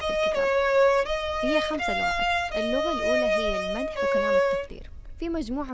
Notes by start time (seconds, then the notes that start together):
0.00 D#5
0.34 C#5
1.05 D#5
1.79 F5
2.51 D#5
3.95 C#5